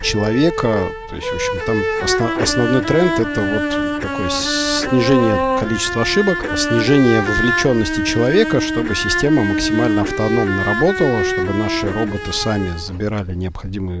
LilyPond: \new Staff \with { instrumentName = "cello" } { \time 4/4 \tempo 4 = 149 a'2. b'4 | a'4 fis'8 e'8 d'4 e'4 | d'2 cis'4 d'4 | c'2 f'2 |
d'4 g'4 f'4 dis'4~ | dis'2 f'4 dis'4~ | dis'4 g'4 f'4 fis'4~ | fis'8 e'4 dis'8 gis'2 | }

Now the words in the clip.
человека. То есть, в общем, там основ, основной тренд это вот такое снижение количества ошибок, снижение вовлеченности человека, чтобы система максимально автономно работала, чтобы наши наши роботы сами забирали необходимую